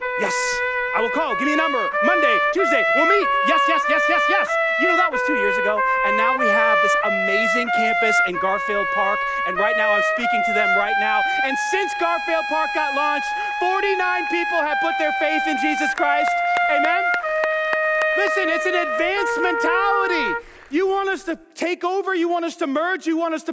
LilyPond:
\new Staff \with { instrumentName = "trumpet" } { \time 4/4 \tempo 4 = 94 b'2 cis''4 d''4 | e''4 cis''4 d''4 e''4 | b'4 c''4 d''4 e''4 | f''4 cis''2 dis''4 |
f''4 g''4 gis''2~ | gis''2. g''4~ | g''4 f''2 dis''4~ | dis''2 ais'2 | }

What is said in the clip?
Yes. I will call. Give me a number. Monday, Tuesday, we'll meet. Yes, yes, yes, yes, yes. You know, that was two years ago. And now we have this amazing campus in Garfield Park. And right now, I'm speaking to them right now. And since Garfield Park got launched, 49 people have put their faith in Jesus Christ. Amen. Listen, it's an advanced mentality. You want us to take over, you want us to merge, you want us to